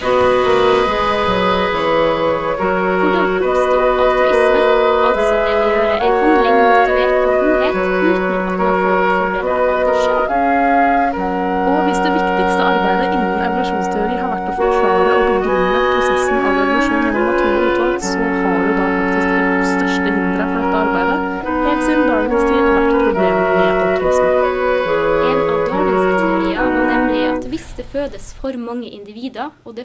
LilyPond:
<<
  \new Staff \with { instrumentName = "flute" } { \time 4/4 \tempo 4 = 70 dis''2 cis''2 | dis''2 e''4 fis''8 f''8 | dis''4 cis''2 dis''4 | f''4 fis''2.~ |
fis''2 gis''2~ | gis''8 fis''2.~ fis''8~ | fis''2. e''4 | dis''8 cis''2~ cis''8 b'4 | }
  \new Staff \with { instrumentName = "oboe" } { \time 4/4 b'2. ais'4 | b'2. cis''4~ | cis''8 b'4. ais'4 b'8 ais'8 | gis'4 ais'2.~ |
ais'4 cis''4 dis''4 cis''4 | b'4 a'2. | ais'4 b'4 cis''8. b'16 ais'4 | b'2 ais'4 fis'4 | }
  \new Staff \with { instrumentName = "clarinet" } { \time 4/4 fis'4 gis'2 fis'4~ | fis'2 gis'4 fis'4~ | fis'1 | cis'1~ |
cis'4 fis'2~ fis'8 dis'8 | f'4 cis'2.~ | cis'4 dis'4 cis'4 fis'4~ | fis'4 gis'4 fis'8 e'8 dis'4 | }
  \new Staff \with { instrumentName = "bassoon" } { \time 4/4 b8 ais8 gis8 fis8 e4 fis4 | b4 ais4 gis4 ais4 | b4 fis2 b4 | cis'4 fis2.~ |
fis4 ais4 b4 cis'4 | cis4 fis2.~ | fis4 b4 ais4 fis4 | b4 e4 fis4 b,4 | }
>>